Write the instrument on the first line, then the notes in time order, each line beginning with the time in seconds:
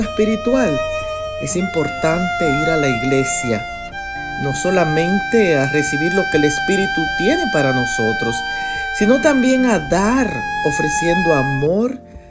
violin
0.02 D#5
1.58 F5
3.91 G5
10.15 G#5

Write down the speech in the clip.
espiritual es importante ir a la iglesia, no solamente a recibir lo que el Espíritu tiene para nosotros, sino también a dar, ofreciendo amor,